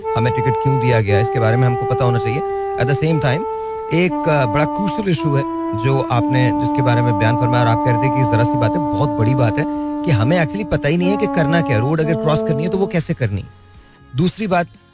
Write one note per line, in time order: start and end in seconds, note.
0.00 1.02 A4
1.03 3.04 G4
3.04 4.03 A4
4.03 5.05 D4
5.11 6.11 E4
6.11 10.94 D4
10.94 11.94 C#4
11.94 12.96 A3